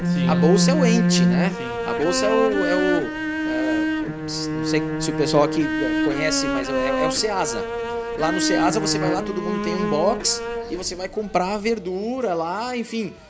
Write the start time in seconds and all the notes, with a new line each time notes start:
0.00 F3
1.50 A#3
2.03 C4
2.52 D4
3.02 D#4
4.06 D#3
5.60 D#4
6.13 C#4
6.64 C4
7.17 A#3
8.19 D#4
8.69 D#3
9.17 G#3
10.22 A#3